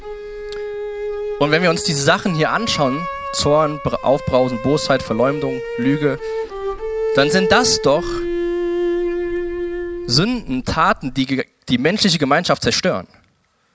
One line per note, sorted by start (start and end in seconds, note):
0.00 2.25 G#4
2.25 3.95 C#5
3.95 5.08 C5
5.08 6.19 A#4
6.19 6.47 A4
6.49 6.77 G4
6.78 7.91 A4
7.93 10.19 F4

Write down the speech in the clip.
Und wenn wir uns diese Sachen hier anschauen, Zorn, Aufbrausen, Bosheit, Verleumdung, Lüge, dann sind das doch Sünden, Taten, die die menschliche Gemeinschaft zerstören.